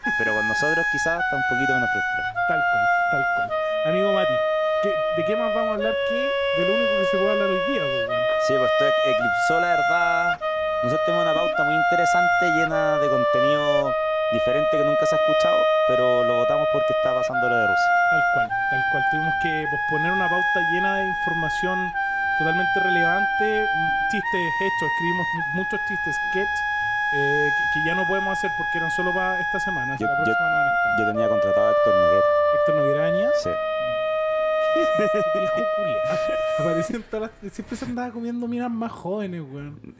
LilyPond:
\new Staff \with { instrumentName = "clarinet" } { \time 4/4 \tempo 4 = 52 gis''4 fis''4 f''4 dis''4~ | dis''4 cis''2 dis''4 | f''4 dis''4 f''4 d''4 | dis''2. f''4 |
g''4 gis''2 g''4~ | g''4 ais''4 gis''2~ | gis''2 f''4 d''4~ | d''4 dis''2. | }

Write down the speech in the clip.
Pero con nosotros quizás está un poquito menos frustrado. Tal cual, tal cual. Amigo Mati, ¿qué- ¿de qué más vamos a hablar que de lo único que se puede hablar hoy día, pues, weón? Sí, pues esto eclipsó la verdad. Nosotros tenemos una pauta muy interesante, llena de contenido diferente que nunca se ha escuchado, pero lo votamos porque está pasando lo de Rusia. Tal cual, tal cual. Tuvimos que posponer una pauta llena de información totalmente relevante, chistes hechos, escribimos muchos chistes, sketch, eh, que, que ya no podemos hacer porque eran solo para esta semana, Yo, la yo- próxima no van a estar. yo tenía contratado a Héctor Noguera. Héctor Noguera venía. Sí. ¿Qué, qué viejo culeado. Apareció en todas las... Siempre se andaba comiendo minas más jóvenes, weón.